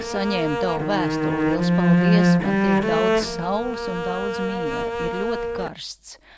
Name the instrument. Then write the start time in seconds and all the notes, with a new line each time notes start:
cello
0.00 A#3
0.80 D#3
1.58 F3
2.43 G3
2.82 A3
3.22 A#3